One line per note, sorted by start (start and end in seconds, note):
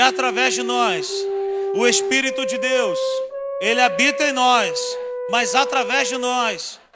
0.00 1.07 F#4
1.07 2.18 G4
2.22 3.29 C5
3.29 4.40 C#5
4.42 6.65 B4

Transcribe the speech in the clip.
através de nós, o Espírito de Deus, ele habita em nós, mas através de nós,